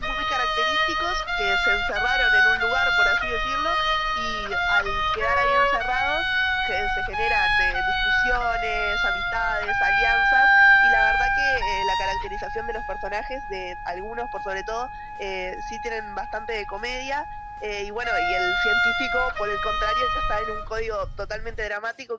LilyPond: \new Staff \with { instrumentName = "oboe" } { \time 4/4 \tempo 4 = 93 dis''2 f''4 fis''4 | f''4 dis''2 f''8 dis''8 | cis''4 fis''2 gis''4 | fis''4 f''2 g''4~ |
g''2 ais''4 gis''4~ | gis''1~ | gis''1 | f''2 dis''2 | }